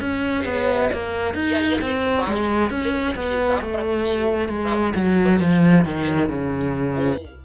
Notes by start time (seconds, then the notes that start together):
0.00 C#4
0.44 B3
0.92 A#3
1.34 D#4
1.81 C4
2.27 G#3
2.70 C#4
3.15 B3
3.60 A3
4.48 G#3
4.95 F#3
5.40 F3
5.85 D#3
6.28 C#3